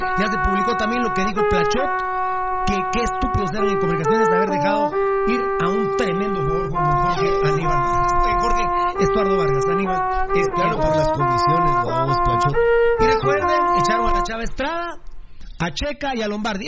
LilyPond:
\new Staff \with { instrumentName = "trombone" } { \time 4/4 \tempo 4 = 134 fis'2. gis'4 | fis'1 | g'4 a'4 d'4 g'4~ | g'2. f'4 |
g'4 f'2. | g'2 fis'4 g'8 f'8 | dis'4 f'4. e'8 f'4 | ais'4 a'8 g'8 f'2 | }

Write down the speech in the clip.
Ya se publicó también lo que dijo Plachot, que qué estúpidos eran en comunicaciones de haber dejado ir a un tremendo jugador como Jorge Aníbal Vargas. Oye, Jorge Estuardo Vargas, Aníbal. Es Claro, por las comisiones, vamos, Planchot. Y recuerden, echaron a la Chava Estrada, a Checa y a Lombardi.